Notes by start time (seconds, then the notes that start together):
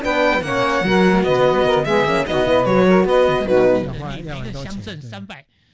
0.00 B3 D4 B4 G5
0.41 A#3 C#4 C#5 F#5
0.83 F#3 F#4 A#4
1.23 B3 B4 D#5
1.65 A#4
1.84 G#3 B3 G#4 E5
2.04 A#3 C#4
2.26 B3 D#4 F#4 D#5
2.44 E4 B4
2.65 F#3 F#4 C#5
2.88 A#4
3.04 B3 B4 D#5
3.45 B2 D#4 F#4 B4